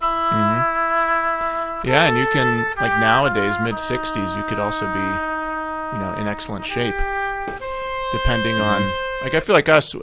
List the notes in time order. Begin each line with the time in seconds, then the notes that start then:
0.00 E4
1.87 A4
2.76 G4
3.22 F4
3.69 D#4
6.68 G4
7.60 C5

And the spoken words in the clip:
Mm-hmm. Yeah, and you can like nowadays, mid sixties, you could also be, you know, in excellent shape, depending Mhm. on. Like I feel like us.